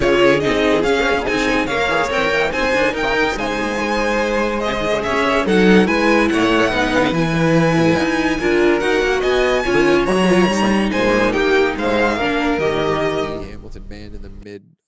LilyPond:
<<
  \new Staff \with { instrumentName = "violin" } { \time 4/4 \tempo 4 = 143 cis''4 dis''4 f''4 gis''4 | f''4 g''4 gis''4 g''4 | gis''2. dis''4 | e''4 fis''4 gis''4 fis''4~ |
fis''4 gis''2.~ | gis''4 fis''4 gis''2 | ais''2 gis''4 g''4 | f''2 dis''2 | }
  \new Staff \with { instrumentName = "violin" } { \time 4/4 gis'1 | cis''2 c''4 ais'4 | c''1 | cis''4 a'4 b'4 cis''4 |
b'1 | ais'2 dis''4 cis''4~ | cis''2 c''4 g'4 | c''4 ais'2. | }
  \new Staff \with { instrumentName = "viola" } { \time 4/4 f'4 dis'4 cis'4 dis'4 | ais'8 gis'8 ais'4 dis'2~ | dis'2. gis'4~ | gis'4 dis'4 e'2 |
dis'4 e'2. | f'4 fis'2 f'4 | fis'8 f'8 dis'2.~ | dis'4 d'4 g'2 | }
  \new Staff \with { instrumentName = "cello" } { \time 4/4 cis'4 c'4 cis'4 c'4 | ais4 c'8 ais8 c'8 d'8 dis'4 | gis1 | cis'4 fis4 gis4 a4 |
b4 e2 dis'4 | d'4 dis'8 ais8 b4 cis'4 | fis4 g4 gis4 ais4 | gis4 ais4 dis2 | }
>>